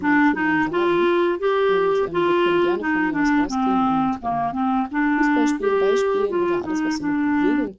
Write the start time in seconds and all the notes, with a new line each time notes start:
0.01 D4
0.34 D#4
0.70 F4
1.39 G4
2.11 F4
2.79 D#4
3.12 D4
3.48 C4
4.21 A#3
4.52 C4
4.91 D4
5.59 G4
6.29 F4
6.62 D#4
6.99 D4